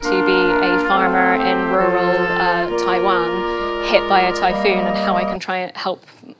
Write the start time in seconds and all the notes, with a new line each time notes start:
0.00 A#3 D4 F4 A#4
0.90 A3 C4 C5
1.37 G4
1.76 F3 F4 A4
2.66 A#3 A#4 D5
3.59 G#3
4.46 G3 A#3 D#5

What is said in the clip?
to be a farmer in rural uh, Taiwan hit by a typhoon and how I can try and help